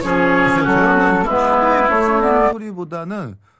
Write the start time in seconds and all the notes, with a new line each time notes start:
0.00 F3 C#4 G#4 C#5
0.63 F#3 F#4 A4
1.24 G#3 B3 E4 B4
1.89 A3 C#5
2.21 B3 D5